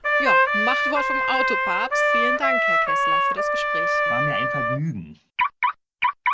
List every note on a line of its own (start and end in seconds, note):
0.03 0.25 D5
0.25 0.46 C5
0.46 0.94 D5
0.95 1.90 C5
1.90 2.38 D5
2.41 2.86 E5
2.86 3.34 C#5
3.36 4.79 D5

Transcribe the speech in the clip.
Ja, ein Machtwort vom Autopapst. Vielen Dank, Herr Kessler, für das Gespräch. War mir ein Vergnügen.